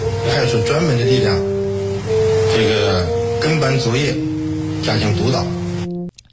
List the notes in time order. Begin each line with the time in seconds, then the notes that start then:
0.00 A#3
1.00 G3
2.06 A3
3.04 A#3
4.07 D#3
5.08 F3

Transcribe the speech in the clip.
派出专门的力量，这个跟班作业，加强督导。